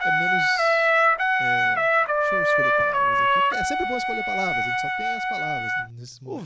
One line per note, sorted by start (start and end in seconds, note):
0.00 0.57 F#5
0.57 1.16 E5
1.18 1.76 F#5
1.76 2.05 E5
2.07 2.93 D5
2.93 3.51 C#5
3.51 5.86 F#5